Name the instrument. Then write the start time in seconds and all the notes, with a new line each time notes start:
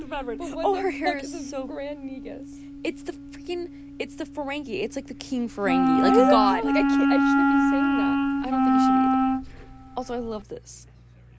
clarinet
0.00 C#4
5.64 C4
6.62 C#4
8.47 C4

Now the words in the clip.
the bad word. But what Oh, the her hair is so- Grand Negus. It's the freaking. It's the Ferengi. It's like the King Ferengi, like a god. Like I can't. I shouldn't be saying that. I don't think you should be either. Also, I love this.